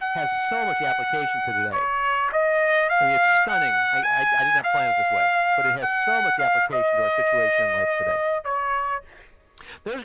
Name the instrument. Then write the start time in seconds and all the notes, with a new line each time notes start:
trumpet
0.00 F#5
1.71 C#5
2.32 D#5
2.89 F5
3.48 F#5
4.02 G#5
4.63 F5
5.81 F#5
6.38 F5
6.71 D#5
8.44 C#5